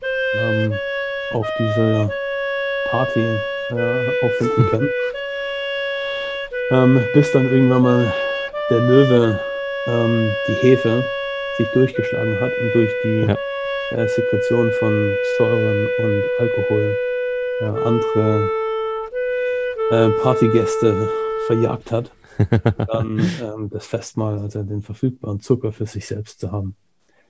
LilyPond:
\new Staff \with { instrumentName = "clarinet" } { \time 4/4 \tempo 4 = 88 c''4 cis''4 dis''4 cis''4~ | cis''4. b'4 a'8 b'8 cis''8~ | cis''4. b'2 cis''8~ | cis''8 d''4 cis''2~ cis''8~ |
cis''4. b'2 cis''8~ | cis''8 b'2.~ b'8~ | b'2 a'2 | b'4 a'2. | }